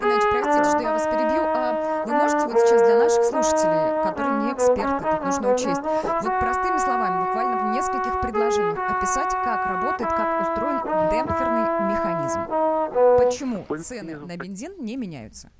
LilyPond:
\new Staff \with { instrumentName = "trombone" } { \time 4/4 \tempo 4 = 144 gis'4 d'4 dis'2~ | dis'4 d'4 ais2 | dis'2 cis'4 b8 cis'8 | dis'8 cis'8 b8 cis'8 dis'8 e'8 fis'4~ |
fis'1 | gis'4 fis'2. | e'2 dis'4 e'4~ | e'2 dis'4 b4 | }